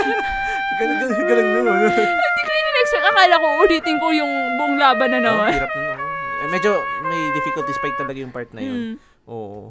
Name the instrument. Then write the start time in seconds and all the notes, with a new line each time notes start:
trumpet
0.00 G5
1.09 D#5
1.65 F5
2.45 D#5
2.71 D5
3.25 D#5
3.83 F5
4.90 D#5
5.44 F5
5.68 D#5
5.97 C#5
7.03 C5
7.57 C#5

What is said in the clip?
Galing, galing, galing no. hindi ko yun in-expect. Akala ko ulitin ko yung buong laban na Oh, naman. hirap na no. Eh, medyo may difficulty spike talaga yung part na yun. Mm. Oo.